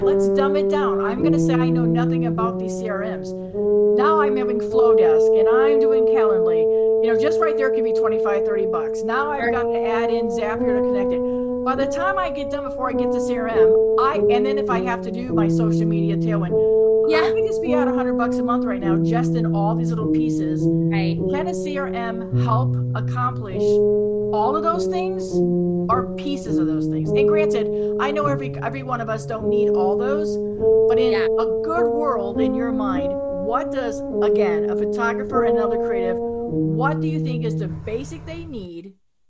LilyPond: \new Staff \with { instrumentName = "tuba" } { \time 4/4 \tempo 4 = 51 g4 e4 fis4 gis4 | a1 | ais4 b4 cis'4 b8 a8 | gis8 fis8 e4 a4 b4 |
e4 dis8 e8 fis4 b,4 | gis4 fis8 f8 fis8 dis8 gis4 | cis4 gis4 a4 ais8 c'8 | cis'4 gis4 ais4 dis4 | }